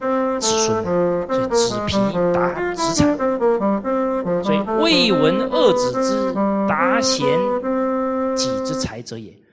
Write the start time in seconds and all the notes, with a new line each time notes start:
0.00 C4
0.41 A3
0.84 F3
1.28 C4
1.49 A#3
1.69 G#3
1.91 G3
2.12 F3
2.54 F4
2.76 E4
2.95 D4
3.18 C4
3.39 A#3
3.59 G3
3.83 C4
4.24 F3
4.43 G3
4.65 A3
4.89 F3
5.07 C4
5.49 B3
5.92 C4
6.33 G3
6.77 C4
7.18 B3
7.61 C4